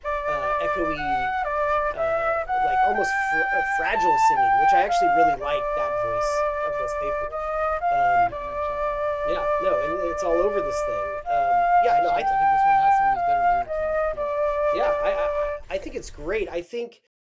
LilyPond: \new Staff \with { instrumentName = "flute" } { \time 4/4 \tempo 4 = 123 d''2 fis''4 d''4 | e''4 fis''4 g''2 | a''4 g''4 f''4 d''4~ | d''2. dis''4 |
f''4 d''2.~ | d''2. f''4~ | f''4 g''2 f''4 | dis''4 d''2. | }